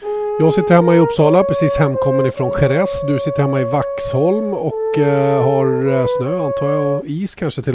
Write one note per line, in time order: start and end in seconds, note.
0.02 0.77 G#4
0.77 1.16 A#4
1.17 1.93 C#5
1.93 2.32 C5
2.34 4.68 C#5
4.68 5.84 A4
5.84 6.23 B4
6.23 7.01 C#5